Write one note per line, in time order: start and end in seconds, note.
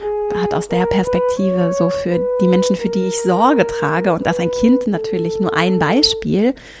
0.00 0.67 G#4
0.69 1.03 A#4
1.03 1.36 B4
1.36 2.06 C#5
2.08 2.77 B4
2.77 4.17 A#4
4.19 4.88 B4
4.90 6.28 A4